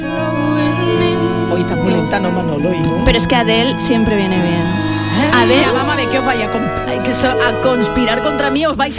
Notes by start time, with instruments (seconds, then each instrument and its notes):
0.00 tuba C#4, saxophone E4, oboe C#5, violin G#5
0.84 tuba A3, violin F#5
1.71 tuba B3, saxophone D#4, oboe B4
2.56 tuba E3, saxophone E4, violin G#5
4.31 tuba E4
4.72 tuba D#4
5.14 tuba C#4, oboe C#5
5.59 tuba B3
6.00 tuba A#3, saxophone F#4, violin F#5
6.46 violin E5
6.84 tuba B3, oboe B4, violin D#5
7.30 tuba A3
7.71 tuba G#3, saxophone G#4, violin E5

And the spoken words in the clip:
Ah, hoy estás muy lenta, no Manolo. Pero es que Adele siempre viene bien. Adele, Mira, vamos a ver que os vaya a, a conspirar contra mí, os vais